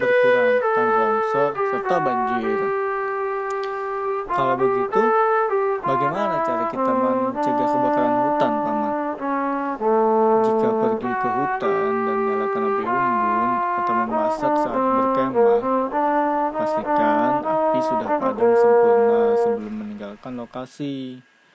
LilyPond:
\new Staff \with { instrumentName = "trombone" } { \time 4/4 \tempo 4 = 98 b'4 a'4. g'8 fis'4 | g'2. f'8 g'8 | a'4 g'8 f'8 e'4 c'4 | d'2. cis'4 |
a2 fis'4 g'4~ | g'4 f'2 dis'8 d'8 | c'4 ais8 c'8 d'4 dis'8 d'8~ | d'8 dis'4 d'16 c'16 ais2 | }